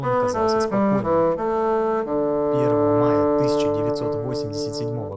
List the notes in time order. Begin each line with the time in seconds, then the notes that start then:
0.02 B3
0.33 A3
0.70 G3
1.02 E3
1.36 A3
2.05 D3